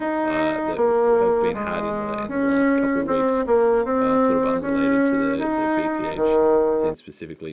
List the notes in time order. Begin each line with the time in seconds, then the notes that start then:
0.00 D#4
0.76 A#3
1.54 G#3
2.28 C#4
3.07 C4
3.46 A#3
3.84 C4
4.61 C#4
5.38 D#4
6.15 D#3